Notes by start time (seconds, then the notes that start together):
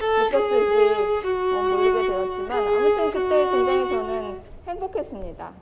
0.00 A4
0.32 G#4
1.23 F#4
2.51 G#4
3.13 F#4